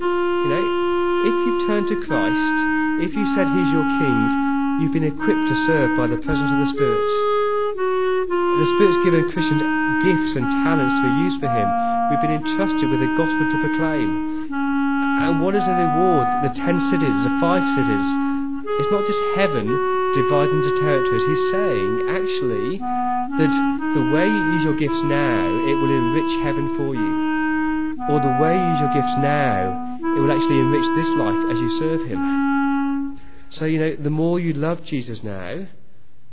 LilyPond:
\new Staff \with { instrumentName = "clarinet" } { \time 4/4 \tempo 4 = 58 f'2 dis'4 cis'4~ | cis'4 dis'4 cis'8 gis'4 fis'8 | f'4 dis'4 cis'4 ais4 | dis'2 cis'4 b4 |
cis'2 gis'4 fis'4~ | fis'2 b8 cis'8 dis'4 | e'2 dis'4 b4~ | b4 e'2 cis'4 | }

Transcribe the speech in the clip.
You know, if you've turned to Christ, if you said He's your King, you've been equipped to serve by the presence of the Spirit. The Spirit's given Christians gifts and talents to be used for Him. We've been entrusted with the gospel to proclaim. And what is the reward? The ten cities, the five cities. It's not just heaven divided into territories. He's saying, actually, that the way you use your gifts now, it will enrich heaven for you. Or the way you use your gifts now, it will actually enrich this life as you serve Him. So, you know, the more you love Jesus now,